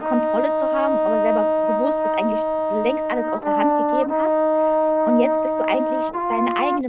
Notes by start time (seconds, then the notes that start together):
0.00 D#4
3.42 D4
4.08 D#4
6.13 F4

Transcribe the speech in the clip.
Kontrolle zu haben, aber selber gewusst, dass eigentlich du längst alles aus der Hand gegeben hast. Und jetzt bist du eigentlich deine eigene